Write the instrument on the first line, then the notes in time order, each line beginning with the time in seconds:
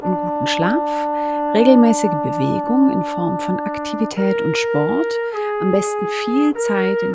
trombone
0.00 D4
4.16 A#4
5.33 G#4
6.55 A#4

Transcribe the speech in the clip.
und guten Schlaf, regelmäßige Bewegung in Form von Aktivität und Sport, am besten viel Zeit in